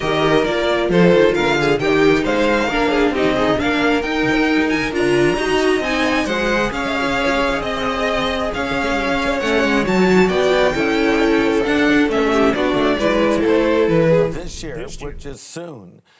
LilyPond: <<
  \new Staff \with { instrumentName = "violin" } { \time 4/4 \tempo 4 = 134 dis''4 d''4 c''4 f''4 | g''4 f''2 dis''4 | f''4 g''4. gis''8 ais''4~ | ais''4 gis''4 fis''4 f''4~ |
f''4 dis''2 f''4~ | f''4 fis''4 a''4 g''4~ | g''2 fis''4 e''4 | d''2 c''4 b'4 | }
  \new Staff \with { instrumentName = "violin" } { \time 4/4 ais'2 a'4 ais'8 gis'8 | g'4 c''4 ais'8 gis'8 g'8 dis'8 | ais'1 | dis''2 c''4 cis''4~ |
cis''4 dis''2 cis''4~ | cis''2. d''4 | a'2.~ a'8 g'8 | fis'4 b'4 a'4. gis'8 | }
  \new Staff \with { instrumentName = "viola" } { \time 4/4 g'4 f'2. | dis'2 d'4 dis'8 gis'8 | d'4 dis'2 f'4 | fis'4 dis'4 gis'2~ |
gis'1~ | gis'4 cis'4 fis'2 | e'2 d'4 cis'4 | d'4 e'2. | }
  \new Staff \with { instrumentName = "cello" } { \time 4/4 dis4 ais4 f8 dis8 d4 | dis4 gis4 ais4 c'4 | ais4 dis'2 d'4 | dis'4 c'4 gis4 cis'4~ |
cis'4 c'2 cis'4~ | cis'4 a8 gis8 fis4 b4 | cis'2 d'4 a4 | b8 a8 gis4 a4 e4 | }
>>